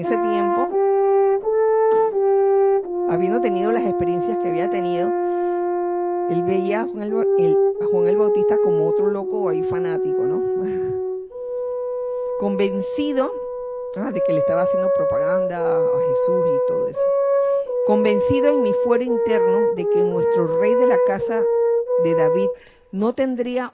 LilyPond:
\new Staff \with { instrumentName = "horn" } { \time 4/4 \tempo 4 = 85 f'4 g'4 a'4 g'4 | f'1~ | f'2 g'4 gis'4~ | gis'4 fis'2. |
b'1 | cis''2 b'2 | cis''4 b'2 ais'4 | gis'8 ais'8 b'4 ais'4 b'4 | }